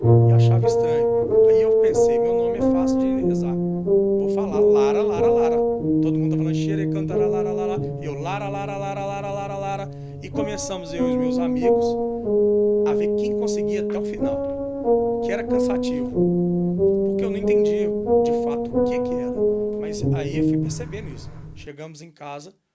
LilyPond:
\new Staff \with { instrumentName = "tuba" } { \time 4/4 \tempo 4 = 93 ais,4 ais4 a4 ais4 | c'4 f4 g4 gis4 | ais4 dis2 gis4 | cis1 |
cis'4 b4 ais4 gis4~ | gis2 cis'4 ais4 | b4 f4 g4 gis4 | ais4 b4 gis4 cis8 dis8 | }